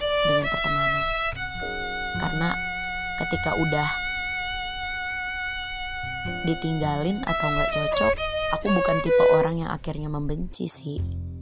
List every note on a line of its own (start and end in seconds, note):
0.00 0.43 D5
0.43 1.34 E5
1.35 7.26 F#5
7.26 7.70 E5
7.70 7.93 D#5
7.93 8.16 C#5
8.17 8.62 D#5
8.65 9.06 C#5
9.06 9.51 B4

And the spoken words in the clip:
dengan pertemanan. Karena ketika udah ditinggalin atau nggak cocok, aku bukan tipe orang yang akhirnya membenci sih.